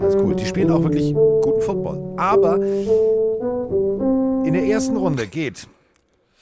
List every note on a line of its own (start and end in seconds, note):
0.00 0.28 G3
0.28 0.57 F#3
0.59 0.86 E3
0.86 1.14 D3
1.14 1.71 A3
1.71 2.28 F#3
2.30 2.85 G3
2.85 3.40 A3
3.40 3.69 B3
3.70 3.98 G3
3.99 5.13 C4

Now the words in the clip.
Alles cool. Die spielen auch wirklich guten Football. Aber in der ersten Runde geht.